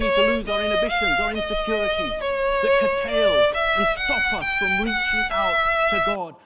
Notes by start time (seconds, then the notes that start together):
0.00 C#5
0.46 D#5
0.88 F5
1.35 D#5
2.21 C#5
3.08 D5
3.53 E5
3.96 F#5
4.40 G5
4.86 F#5
5.30 E5